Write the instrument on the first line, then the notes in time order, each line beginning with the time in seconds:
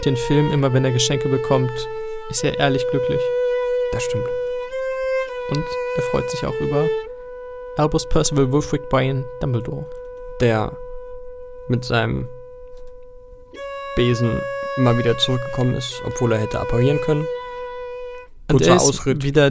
violin
0.00 A#4
0.64 A4
2.36 B4
4.70 C5
5.28 B4
6.48 A4
7.06 B4
13.55 C#5
15.90 B4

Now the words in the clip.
den Film. Immer wenn er Geschenke bekommt, ist er ehrlich glücklich. Das stimmt. Und er freut sich auch über Albus Percival Wulfric Brian Dumbledore. Der mit seinem Besen mal wieder zurückgekommen ist, obwohl er hätte apparieren können. Und Kurzer er ist Ausritt. wieder